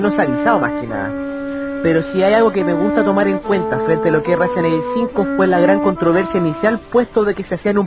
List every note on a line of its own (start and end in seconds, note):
0.00 0.85 D4
0.88 2.57 C#4
2.57 3.41 D4
3.43 4.23 A3
4.23 5.07 B3
5.13 5.52 C#4
5.52 5.94 D4
5.94 6.79 E4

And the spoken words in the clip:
no se ha avisado más que nada. Pero si hay algo que me gusta tomar en cuenta frente a lo que es Resident Evil 5 fue la gran controversia inicial puesto de que se hacía en un